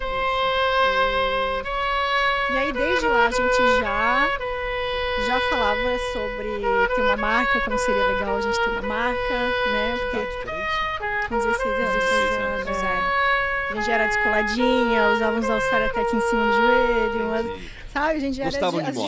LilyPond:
\new Staff \with { instrumentName = "oboe" } { \time 4/4 \tempo 4 = 109 c''2. cis''4~ | cis''4 b'8 ais'8 b'4 cis''4 | b'1 | ais'8 b'8 cis''4 b'4 ais'4 |
b'2. dis''4 | gis'8 ais'8 c''2 cis''4~ | cis''4 gis'4. ais'4. | c''4 ais'2. | }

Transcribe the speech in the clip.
Isso. E, e aí, desde lá, a gente já, já falava sobre ter uma marca, como seria legal a gente ter uma marca, né? Que Porque idade que era isso? Com 16 anos. 16 anos, é. Ah, A gente já era descoladinha, usava uns Alçaratec em cima do joelho, mas, sabe? A gente já era de as moda, né?